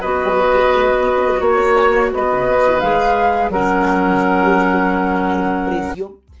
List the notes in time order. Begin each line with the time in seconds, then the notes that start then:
0.00 B3 F#4 B4 D#5
1.40 A#3 C#5
2.12 B3 B4 D#5
2.80 G#3 G#4 F5
3.49 F#3 C#4 A#4 F#5